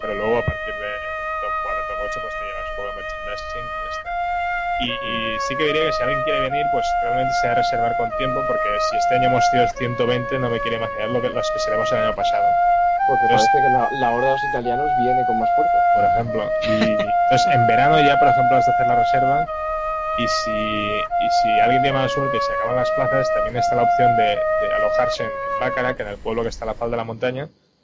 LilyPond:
\new Staff \with { instrumentName = "flute" } { \time 4/4 \tempo 4 = 74 dis''1~ | dis''4 f''4 cis''4 dis''4 | f''2 dis''4 f''4 | cis''2 dis''4 f''4 |
g''4 gis''4 fis''4 f''4 | dis''4 f''2. | dis''2 f''4 cis''4 | dis''4 f''4 dis''4 cis''4 | }